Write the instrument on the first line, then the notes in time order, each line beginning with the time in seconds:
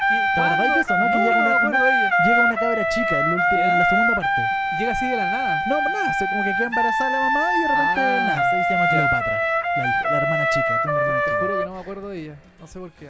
trumpet
0.00 G5
0.87 F5
1.71 G5
2.11 F5
2.55 E5
3.36 F5
4.21 G5
6.71 A5
7.95 G5
8.37 F5
9.20 E5
9.62 F5
9.83 G5
10.04 E5
10.86 D5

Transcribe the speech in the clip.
¿Qué? ¿Te acordáis de eso, no? Que llega no una- me acuerdo una- de ella. Llega una cabra chica en, la ulti- ¿Ya? en la segunda parte. Llega así de la nada. No, nada, se, como que queda embarazada la mamá y de repente Ah, nace y se llama. Cleopatra. La hija, la hermana chica, tiene una hermana Te chica. juro que no me acuerdo de ella. No sé por qué.